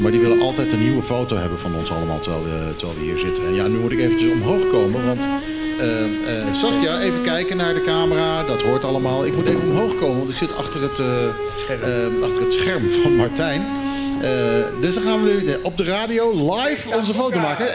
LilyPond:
\new Staff \with { instrumentName = "viola" } { \time 4/4 \tempo 4 = 122 f'4 dis'4 gis'2~ | gis'2 fis'2 | e'4 fis'4 b8 cis'8 dis'4~ | dis'4 cis'4 b4 fis'4~ |
fis'4 gis'4 fis'2~ | fis'4 gis'2. | fis'2 f'4 cis'4~ | cis'4 gis'4 fis'2 | }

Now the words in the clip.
Maar die willen altijd een nieuwe foto hebben van ons allemaal terwijl we, terwijl we hier zitten. En ja, nu moet ik eventjes omhoog komen, want... eh, eh, Saskia, even kijken naar de camera. Dat hoort allemaal. Ik moet even omhoog komen, want ik zit achter het, eh, eh, achter het scherm van Martijn. Eh, dus dan gaan we nu op de radio live onze foto maken.